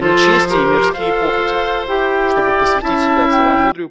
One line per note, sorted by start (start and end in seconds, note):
0.00 0.94 F3
0.00 0.45 F4
0.00 0.47 A4
0.00 0.93 C5
0.49 0.96 G4
0.49 0.93 A#4
0.93 1.87 F4
0.93 1.88 A4
0.93 2.33 C5
0.93 1.87 F5
1.87 2.80 E4
1.87 2.81 G4
1.87 2.80 G5
2.35 2.82 D5
2.80 3.72 C#4
2.80 3.72 E4
2.80 3.72 E5
2.80 3.27 A5
3.31 3.72 G5